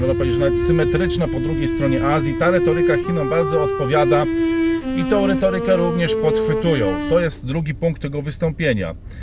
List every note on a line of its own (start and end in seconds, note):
0.00 1.20 F4
1.25 2.44 E4
2.44 3.03 F4
3.03 3.93 G4
3.93 4.23 F4
4.23 4.81 E4
4.81 5.41 C4
5.42 6.02 A#3
6.05 6.65 A3
6.65 7.25 D4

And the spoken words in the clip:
można powiedzieć, że nawet symetryczna po drugiej stronie Azji. Ta retoryka Chinom bardzo odpowiada i tą retorykę również podchwytują. To jest drugi punkt tego wystąpienia.